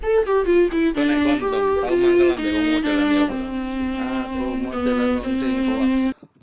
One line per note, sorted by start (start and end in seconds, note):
0.02 0.26 A4
0.26 0.45 G4
0.45 0.69 F4
0.72 0.94 E4
0.94 1.40 D4
1.40 1.87 G4
1.88 2.35 F4
2.38 2.83 D#4
2.83 3.29 D4
3.29 4.70 C4
4.72 5.19 B3
5.23 6.12 C4